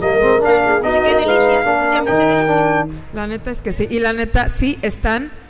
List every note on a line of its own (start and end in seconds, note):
0.00 0.17 G3
0.00 0.20 A#3
0.00 0.63 A#4
0.00 0.42 D#5
0.17 0.37 G#3
0.17 0.39 C4
0.39 0.82 A#3
0.39 0.80 D4
0.39 0.82 F5
0.64 0.84 G#4
0.82 1.03 B3
0.82 1.64 D#4
0.82 1.24 F#4
0.82 1.24 D#5
1.06 1.23 A#3
1.23 1.64 G#3
1.23 1.66 B4
1.23 2.05 F5
1.64 2.07 A#3
1.64 2.05 D4
1.64 2.90 A#4
2.05 2.91 D#3
2.05 2.46 D#4
2.05 2.88 G5
2.46 2.88 D4